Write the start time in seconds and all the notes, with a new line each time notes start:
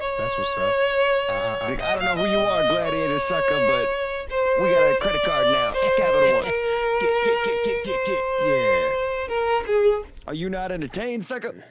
0.00 C#5
1.79 D#5
1.99 F5
2.16 D#5
2.84 C#5
4.30 C5
5.00 D5
5.73 C5
6.42 A#4
7.85 C5
9.28 A#4
9.66 G#4